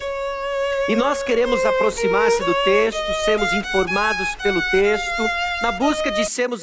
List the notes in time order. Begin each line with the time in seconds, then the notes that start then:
0.00 C#5
1.44 C5
1.96 A#4
2.40 C#5
2.92 D#5
3.38 F5
3.63 F#5
3.86 G#5
4.39 F#5
4.83 F5
5.81 D#5